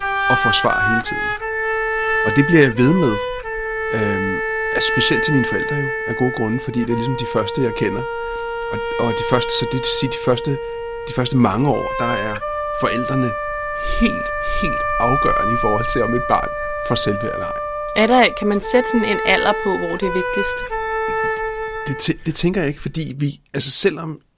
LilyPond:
\new Staff \with { instrumentName = "oboe" } { \time 4/4 \tempo 4 = 87 g'4 fis'8 gis'8 a'2 | b'4 a'2.~ | a'2 ais'2~ | ais'1~ |
ais'4 c''4 d''2~ | d''1~ | d''2. a'4~ | a'4 b'4 a'2 | }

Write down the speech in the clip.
og får svar hele tiden. Og det bliver jeg ved med, øhm, specielt til mine forældre jo, af gode grunde, fordi det er ligesom de første, jeg kender. Og, og de første, så det vil sige, de første, de første mange år, der er forældrene helt, helt afgørende i forhold til, om et barn får selvværd eller ej. Er der, kan man sætte sådan en alder på, hvor det er vigtigst? Det, det, tænker jeg ikke, fordi vi, altså selvom,